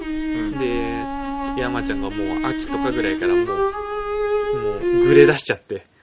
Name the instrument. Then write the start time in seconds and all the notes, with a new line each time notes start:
viola
0.00 D#4
0.52 C#4
2.10 D#4
2.68 C#4
2.92 D#4
3.20 F4
3.46 G4
3.72 G#4
4.81 F4